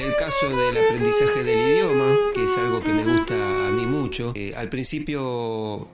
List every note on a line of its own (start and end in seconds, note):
0.00 0.23 D5
0.27 0.50 C#5
0.52 0.73 B4
0.73 0.96 A4
0.98 1.44 G#4
1.45 1.88 A4
1.88 2.35 G#4
2.35 2.81 F#4
2.82 3.05 D#4
3.05 3.27 E4
3.27 4.19 F#4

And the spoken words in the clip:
el caso del aprendizaje del idioma, que es algo que me gusta a mí mucho, eh, al principio